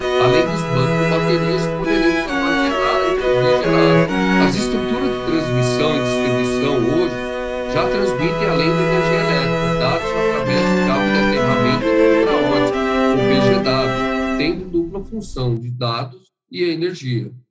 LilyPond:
<<
  \new Staff \with { instrumentName = "violin" } { \time 4/4 \tempo 4 = 132 dis''4 e''2. | gis''4 fis''4 e''4 dis''4 | cis''4 fis''4 dis''2~ | dis''1~ |
dis''2 e''2~ | e''2. a''4 | g''4 e''4 c''4 d''4 | e''4 d''4 e''2 | }
  \new Staff \with { instrumentName = "violin" } { \time 4/4 b'1~ | b'4 cis''2 b'4 | gis'4 ais'4 fis'2~ | fis'1~ |
fis'4 b'2.~ | b'2 c''2 | b'2 a'4. g'8~ | g'1 | }
  \new Staff \with { instrumentName = "viola" } { \time 4/4 fis'4 gis'2. | e'4 cis'4 fis'2 | e'4 cis'4 b2~ | b1~ |
b4 fis'4 gis'2~ | gis'2 a'4 d'4~ | d'4 b4 e'4 d'4 | c'4 b4 c'2 | }
  \new Staff \with { instrumentName = "cello" } { \time 4/4 b4 e2. | e'4 ais2 b4 | e4 fis4 b,2~ | b,2. b4~ |
b2 e2~ | e2 a4 fis4 | g4 gis4 a4 b4 | c'4 g4 c'2 | }
>>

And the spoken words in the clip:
Além dos bancos de baterias, poderemos armazenar a energia gerada. As estruturas de transmissão e distribuição hoje já transmitem, além da energia elétrica, dados através de cabo de aterramento em fibra ótica, ou PGW, tendo dupla função de dados e energia.